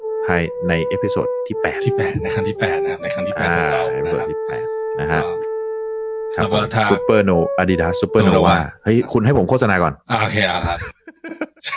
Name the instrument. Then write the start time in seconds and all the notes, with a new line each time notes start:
horn
0.00 A4
0.44 B4
1.51 A4
1.71 G4
2.17 A4
2.54 G4
2.99 D5
3.41 A4
6.85 B4
7.25 C#5
7.68 B4
8.08 A4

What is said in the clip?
ภายในเอพิโซดที่แปดที่แปดในครั้งที่แปดนะครับในครั้งที่แปดอ่าของเราเอพินะโซดครับที่แปดนะฮะก็ ครับแล้วก็ถ้าซูเปอร์โนอาดิดาซูเปอร์โน Supernova วาเฮ้ยคุณให้ผมโฆษณาก่อนอ่าโอเคเอาครับ